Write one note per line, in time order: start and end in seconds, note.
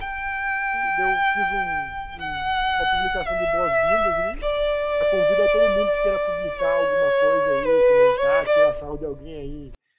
0.00 2.18 G5
2.18 3.25 F#5
3.25 4.34 E5
4.41 6.58 D5
6.58 7.65 C#5
7.65 8.17 B4
8.17 8.44 C#5
8.45 8.73 D5